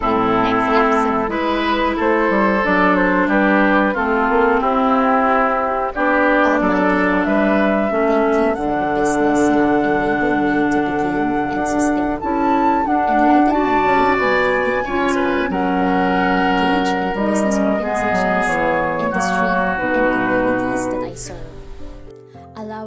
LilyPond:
<<
  \new Staff \with { instrumentName = "flute" } { \time 4/4 \tempo 4 = 91 a'2 b'4 c''4 | d''8 c''8 b'4 a'4 g'4~ | g'4 d''2 e''4~ | e''4 fis''2.~ |
fis''2~ fis''8 a''4 fis''8~ | fis''8 a''4 gis''2 fis''8~ | fis''2 dis''2 | cis''2 b'2 | }
  \new Staff \with { instrumentName = "oboe" } { \time 4/4 e'2 b'4 a'4~ | a'4 g'4 f'4 e'4~ | e'4 g'4 a'4 b'4 | a'1~ |
a'1~ | a'8 d''2 cis''8 b'8 ais'8~ | ais'2. gis'4~ | gis'4 fis'2. | }
  \new Staff \with { instrumentName = "clarinet" } { \time 4/4 c'2 e'2 | d'2 c'2~ | c'4 d'2. | cis'4 d'2.~ |
d'2~ d'8 e'4 d'8~ | d'8 fis'2 f'4 cis'8~ | cis'2 dis'8 cis'8 b4~ | b4 ais4 dis'2 | }
  \new Staff \with { instrumentName = "bassoon" } { \time 4/4 a,4 a4 gis4 a8 g8 | fis4 g4 a8 ais8 c'4~ | c'4 b4 fis4 g4 | a4 d2.~ |
d4. d'4 cis'4 d'8~ | d'4 cis'8 b4 cis'4 fis8~ | fis2 g4 gis8 fis8 | e4 fis4 b,2 | }
>>